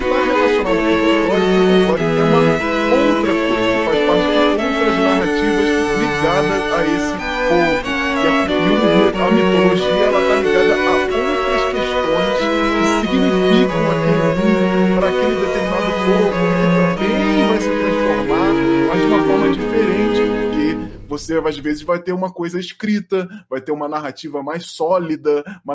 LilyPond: <<
  \new Staff \with { instrumentName = "violin" } { \time 4/4 \tempo 4 = 92 b'4 cis''4 dis''4 e''4~ | e''4 cis''4 d''4 e''4 | fis''2. g''4 | fis''8 e''8 d''4 cis''4 d''8 e''8 |
fis''4 e''4 dis''4 e''4 | dis''4 cis''2 dis''4~ | dis''4 cis''4 dis''4 b'4 | ais'2 gis'2 | }
  \new Staff \with { instrumentName = "violin" } { \time 4/4 fis'8 gis'8 a'2 gis'4 | b'4 a'4. gis'8 a'4~ | a'2. b'4 | cis''4 fis'8 gis'8 ais'4 b'4 |
a'8 b'8 cis''4 b'4. ais'8 | b'2 ais'4 b'4~ | b'2 ais'4 gis'4~ | gis'4 g'4 dis'2 | }
  \new Staff \with { instrumentName = "viola" } { \time 4/4 dis'4 e'4 fis'4 b4 | e'2 d'4 cis'4 | d'1 | cis'4 d'8 e'8 fis'2~ |
fis'2. e'4 | fis'4 gis'4 fis'2 | gis'2 dis'2 | e'4 dis'8 cis'8 b2 | }
  \new Staff \with { instrumentName = "cello" } { \time 4/4 b4 a8 gis8 fis4 e4 | gis4 a4 b4 a4 | d'4 d4 d'4 b4 | ais4 b4 fis4 b8 cis'8 |
d'4 ais4 b8 ais8 gis4 | fis4 e4 fis4 b8 ais8 | gis8 fis8 f4 g4 gis4 | cis4 dis4 gis,2 | }
>>